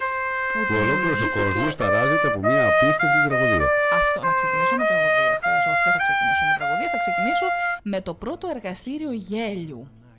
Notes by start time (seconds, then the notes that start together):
0.00 C5
1.79 D5
2.43 D#5
2.98 F5
3.29 D#5
3.59 D5
4.22 C5
4.78 D#5
5.42 F5
5.99 G5
6.60 F5